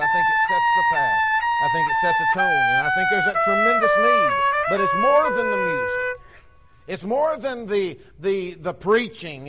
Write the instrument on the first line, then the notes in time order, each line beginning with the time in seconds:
trumpet
0.00 A5
0.48 A#5
0.94 A5
1.41 A#5
1.88 A5
2.37 G5
2.83 F#5
3.34 E5
3.81 D5
4.28 C#5
4.52 D5
4.63 E5
4.76 C#5
5.23 B4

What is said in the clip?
I think it sets the path. I think it sets a tone. And I think there's that tremendous need. But it's more than the music. It's more than the, the, the preaching.